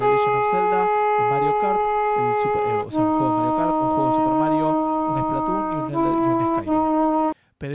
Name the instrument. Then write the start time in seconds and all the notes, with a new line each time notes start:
saxophone
0.00 G#4
2.89 D#4
5.90 E4
6.63 D#4